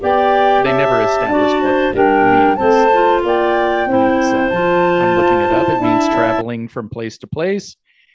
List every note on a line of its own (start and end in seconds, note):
0.00 0.64 B3
0.00 1.29 G4
0.00 0.64 D5
0.00 0.64 G5
0.64 1.26 C#4
0.64 1.28 E5
0.64 1.93 A5
1.26 1.91 D4
1.26 1.94 F#4
1.26 1.61 D5
1.61 1.94 C5
1.93 2.57 G3
1.93 2.56 D4
1.93 2.57 A#4
1.93 2.55 G5
2.55 3.23 A3
2.55 2.88 C4
2.55 3.21 C5
2.55 3.19 A5
2.93 3.88 F4
3.23 3.85 A#3
3.23 3.89 D5
3.23 4.49 G5
3.85 4.50 C4
3.85 4.51 E4
3.85 5.81 C5
4.49 5.16 F3
4.49 5.78 F4
4.49 6.41 A5
5.16 5.48 F4
5.49 5.78 E4
5.78 6.10 D4
5.78 6.41 E4
5.78 6.41 E5
6.13 6.41 C#4